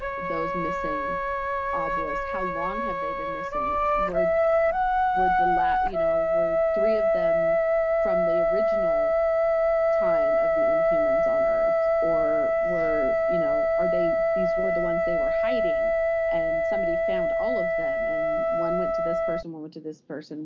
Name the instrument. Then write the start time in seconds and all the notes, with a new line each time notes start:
flute
0.00 C#5
3.50 D5
4.13 E5
4.71 F#5
5.92 E5